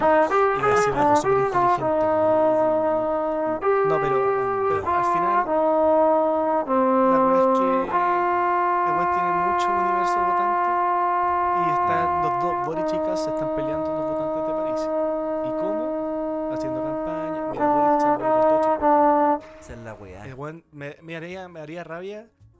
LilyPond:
\new Staff \with { instrumentName = "trombone" } { \time 4/4 \tempo 4 = 99 dis'8 g'8 gis'8 d'8 g'8 f'8 dis'4~ | dis'2 g'2 | f'4 dis'2 c'4~ | c'4 f'2.~ |
f'1~ | f'4 dis'2.~ | dis'1~ | dis'4 d'4 dis'4 d'4 | }